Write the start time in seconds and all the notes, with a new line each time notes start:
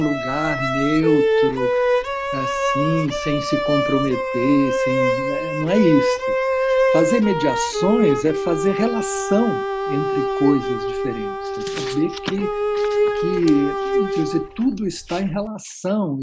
0.00 E5
1.01 A4
1.56 B4
2.04 C#5
3.09 D5
4.11 C5
5.67 B4
6.19 C5
7.21 A#4
7.73 G#4
8.28 G4
12.39 G#4
13.43 G4